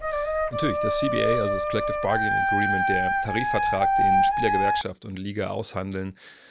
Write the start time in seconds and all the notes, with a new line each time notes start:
0.00 D#5
0.11 D5
0.24 D#5
0.51 D5
2.08 G5
3.25 G#5
3.78 G5
4.30 G#5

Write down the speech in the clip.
natürlich, das CBA, also das Collective Bargaining Agreement, der Tarifvertrag, den Spielergewerkschaft und Liga aushandeln,